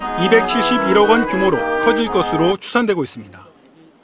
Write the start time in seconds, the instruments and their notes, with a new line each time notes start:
0.00 bassoon G#3, clarinet B3, oboe D#4, flute G#4
0.24 bassoon F#3
0.47 bassoon E3, oboe E4
0.76 clarinet C#4, flute A#4
0.99 bassoon D#3, clarinet D#4, oboe F#4, flute B4
1.26 bassoon C#3, clarinet E4, oboe G#4
1.51 bassoon D#3, clarinet A#3, oboe G4, flute A#4
1.78 clarinet D#4
2.03 bassoon G#2, clarinet B3, oboe D#4, flute G#4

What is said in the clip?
271억 원 규모로 커질 것으로 추산되고 있습니다.